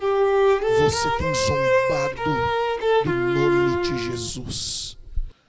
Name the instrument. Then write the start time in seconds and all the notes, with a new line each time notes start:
violin
0.00 G4
0.62 A4
0.92 A#4
1.19 C5
2.16 A#4
2.80 A4
3.06 F4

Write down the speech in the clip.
você tem zombado do nome de Jesus.